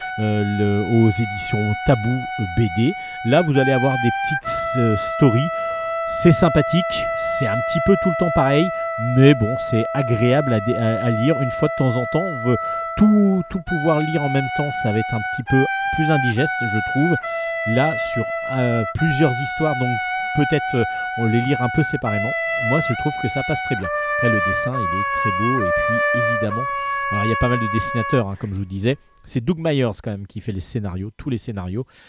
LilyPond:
\new Staff \with { instrumentName = "trumpet" } { \time 4/4 \tempo 4 = 68 fis''1 | g''4 e''2.~ | e''1~ | e''2.~ e''8 fis''8~ |
fis''4. g''4 fis''4 e''8~ | e''4. fis''2~ fis''8~ | fis''4 e''4 fis''4 d''4 | cis''4 d''4 cis''2 | }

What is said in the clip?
euh, aux éditions Tabou euh, BD. Là, vous allez avoir des petites euh, stories. C'est sympathique, c'est un petit peu tout le temps pareil, mais bon, c'est agréable à- à lire. Une fois de temps en temps, on veut tout, tout pouvoir lire en même temps, ça va être un petit peu plus indigeste, je trouve là sur euh, plusieurs histoires, donc peut-être euh, on les lire un peu séparément. Moi, je trouve que ça passe très bien. Après, le dessin, il est très beau. Et puis, évidemment, alors il y a pas mal de dessinateurs, hein, comme je vous disais. C'est Doug Myers quand même qui fait les scénarios, tous les scénarios.